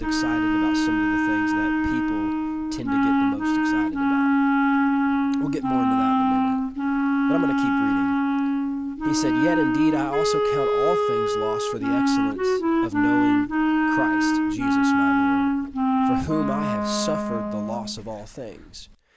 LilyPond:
\new Staff \with { instrumentName = "clarinet" } { \time 4/4 \tempo 4 = 107 dis'1~ | dis'4 cis'4 dis'4 cis'4~ | cis'2 c'2 | cis'1 |
dis'2 gis'2~ | gis'4 cis'4 fis'8 e'8 d'4 | dis'2 cis'2 | c'4 gis2. | }